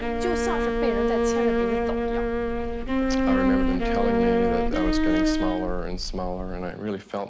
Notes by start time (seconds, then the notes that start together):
0.00 A#3
2.86 C4
3.79 A#3
4.73 D#4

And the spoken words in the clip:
就像是被人在牵着鼻子走一样。I remember them telling me that I was getting smaller and smaller, and I really felt